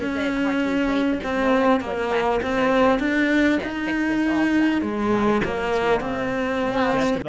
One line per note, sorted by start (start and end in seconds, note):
0.00 1.20 C#4
1.23 1.80 C4
1.80 2.40 A#3
2.42 2.99 C4
2.99 3.59 D4
3.62 4.81 D#4
4.81 5.41 G#3
5.44 6.00 A#3
6.00 7.20 C4